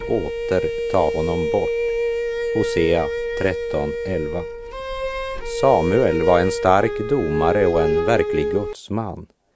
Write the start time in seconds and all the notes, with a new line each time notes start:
0.00 A#4
4.72 C5
5.40 A#4
6.75 G#4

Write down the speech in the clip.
åter ta honom bort. Hosea 13.11 Samuel var en stark domare och en verklig gudsman.